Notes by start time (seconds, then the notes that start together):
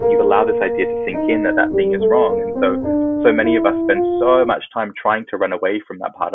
0.00 A#3
1.13 D#4
1.72 G3
1.99 A3
2.28 A#3
2.54 C4
2.83 D4
3.43 E4
3.94 F4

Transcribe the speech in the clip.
you've allowed this idea to sink in that that thing is wrong, and so so many of us spend so much time trying to run away from that part